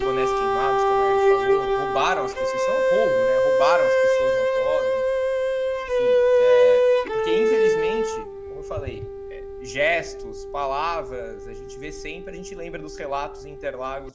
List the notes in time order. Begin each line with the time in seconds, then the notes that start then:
0.00 G4
2.35 C5
5.88 B4
7.07 A4
8.23 G4